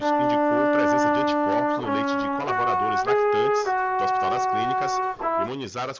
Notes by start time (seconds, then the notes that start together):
0.00 D4
1.85 C#4
2.46 F#4
3.06 G#4
3.65 F#4
5.22 E4